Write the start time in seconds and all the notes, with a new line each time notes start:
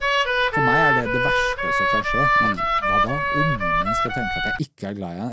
0.00 C#5
0.25 B4
0.52 A4
1.04 B4
1.57 C#5
2.03 D5
2.56 E5
2.81 D5
3.07 C#5
3.59 D5
3.84 E5
4.09 F#5